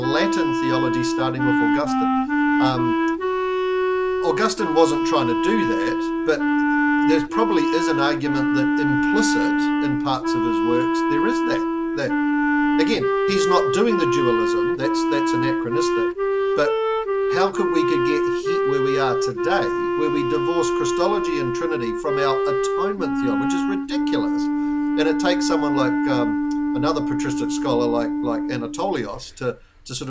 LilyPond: \new Staff \with { instrumentName = "clarinet" } { \time 4/4 \tempo 4 = 66 e'4. d'8 c'8 d'8 e'8 fis'8~ | fis'4 e'2 d'4 | e'4 d'2~ d'16 e'8.~ | e'4~ e'16 d'4 g'4 f'8.~ |
f'16 e'4 f'8 g'8 a'8 g'8 f'8.~ | f'16 g'4 f'2~ f'8.~ | f'16 g'4 cis'4 d'4.~ d'16~ | d'1 | }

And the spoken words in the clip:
Latin theology, starting with Augustine. Um, Augustine wasn't trying to do that, but there probably is an argument that implicit in parts of his works there is that that again he's not doing the dualism that's that's anachronistic but how could we could get hit where we are today, where we divorce Christology and Trinity from our atonement theology, which is ridiculous, and it takes someone like um, another patristic scholar like like Anatolios to to sort